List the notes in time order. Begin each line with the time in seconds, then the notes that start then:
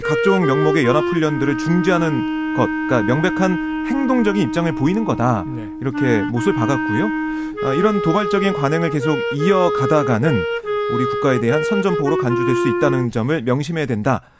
0.02 A#4
0.40 G4
0.81 F4
1.22 D#4
5.91 D4
6.33 D#4
7.53 G#4
8.99 A#4
9.36 G#4
10.20 A#4
10.63 G#4
11.44 A#4
11.85 G#4
12.03 F#4
12.26 F4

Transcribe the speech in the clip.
각종 명목의 연합훈련들을 중지하는 것, 그러니까 명백한 행동적인 입장을 보이는 거다. 네. 이렇게 못을 박았고요. 아, 이런 도발적인 관행을 계속 이어가다가는 우리 국가에 대한 선전포로 간주될 수 있다는 점을 명심해야 된다.